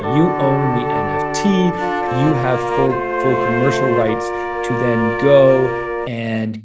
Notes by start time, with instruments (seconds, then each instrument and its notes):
0.00 cello D3, saxophone F#4, flute A4, trumpet D5
1.75 cello D4, saxophone F4
2.06 cello C4
2.31 cello A#3, flute A#4
2.90 cello A3, trumpet C5, flute C5
4.06 cello A#3, flute A#4, trumpet D5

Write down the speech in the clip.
you own the NFT, you have full, full commercial rights to then go and